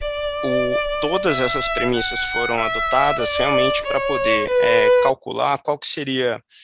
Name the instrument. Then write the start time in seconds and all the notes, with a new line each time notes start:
violin
0.01 D5
1.27 E5
1.93 F#5
2.56 E5
3.18 D5
3.84 C#5
4.47 B4